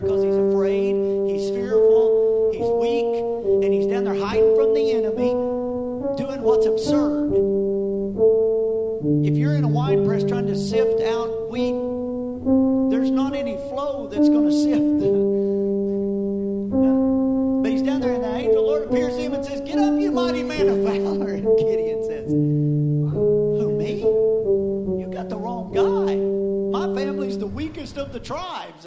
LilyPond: \new Staff \with { instrumentName = "tuba" } { \time 4/4 \tempo 4 = 70 g2 a4 ais4 | g4 a4 b4 cis'8 a8 | d'8 g4 a4 d4 g8~ | g8 a4 b4 c'4 cis'8~ |
cis'8 d'4 g2 c'8~ | c'4 b8 a8 b8 cis'8 d'8 b8 | g4 a4 d4 gis4 | a8 g8 fis4 g2 | }